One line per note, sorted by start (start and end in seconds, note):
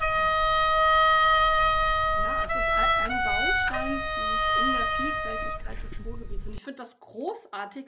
0.00 2.47 D#5
2.48 3.08 E5
3.08 3.70 F#5
3.72 5.58 D#5